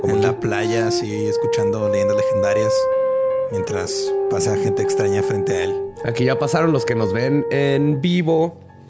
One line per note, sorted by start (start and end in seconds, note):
0.00 0.35 G4
0.36 1.06 F4
1.09 1.78 A#4
1.78 3.50 C5
3.50 3.66 A#4
3.66 3.84 G#4
3.85 5.94 G4
5.96 8.03 A#4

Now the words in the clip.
Como en aquí. la playa, así escuchando leyendas legendarias mientras pasa gente extraña frente a él. Aquí ya pasaron los que nos ven en vivo.